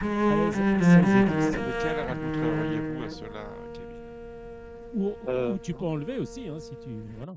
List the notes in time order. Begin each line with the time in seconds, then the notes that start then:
0.01 G#3
0.54 G3
0.79 F3
1.03 G3
1.27 D#3
1.56 A#3
2.09 D#3
3.11 A#3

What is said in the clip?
13, 16 et 10. lesquels rajouteriez-vous à cela, Kevin? Ou, ou Euh, tu peux enlever aussi, hein, si tu. Voilà.